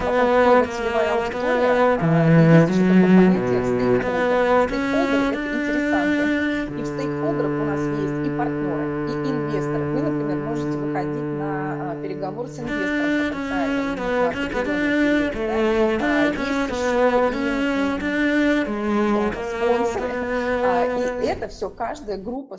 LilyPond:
\new Staff \with { instrumentName = "cello" } { \time 4/4 \tempo 4 = 90 b4 ais4 b4 e4 | fis4 b,4 b4 cis'4 | d'2 d2~ | d1~ |
d2. d'4 | cis'4 b8 cis'16 b16 d'4 a4 | d'8 cis'8 b4 cis'4 d'4 | gis4 ais4 b2 | }